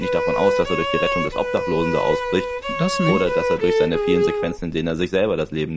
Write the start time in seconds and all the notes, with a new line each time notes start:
0.00 B4
0.64 C#5
1.30 B4
2.61 C#5
3.26 B4
3.60 A4
3.91 G#4